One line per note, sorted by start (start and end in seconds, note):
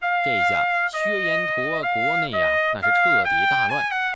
0.01 0.93 F5
0.93 1.82 D#5
1.82 2.28 F5
2.32 2.78 D#5
2.82 3.24 F5
3.24 3.69 G5
3.69 3.91 G#5
3.91 4.14 F#5